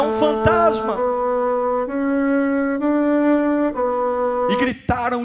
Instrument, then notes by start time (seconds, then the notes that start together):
bassoon
0.00 A3
0.94 B3
1.87 C#4
2.79 D4
3.74 B3